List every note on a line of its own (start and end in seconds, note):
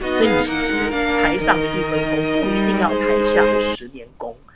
0.00 0.46 B3
0.00 0.92 D#4
0.00 0.22 F#4
0.00 0.24 D#5
0.22 0.45 G#4
0.22 0.47 F5
0.45 0.69 A#3
0.45 2.86 A#4
0.45 0.90 F#5
0.71 0.92 G#3
0.90 1.37 A#3
0.90 1.37 D4
0.90 1.36 F5
1.40 2.41 D#3
1.40 3.75 D#4
1.40 2.88 D#5
2.41 2.85 G3
2.85 3.75 G#3
2.85 3.75 G#4
2.85 3.75 C5